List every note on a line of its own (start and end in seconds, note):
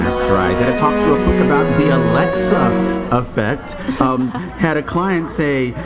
0.00 2.31 B3
0.00 0.40 B3
0.00 0.78 F#4
0.00 1.56 D#5
0.40 0.76 A#3
0.76 1.15 G#3
0.76 2.31 G#4
1.16 1.55 F#3
1.55 2.32 E3
1.55 3.10 C#5
2.31 3.09 F#3
2.31 3.10 A#3
2.31 2.69 F#4
2.69 3.08 E4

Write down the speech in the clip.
That's right. Got to talk real quick about the Alexa effect. Um, had a client say,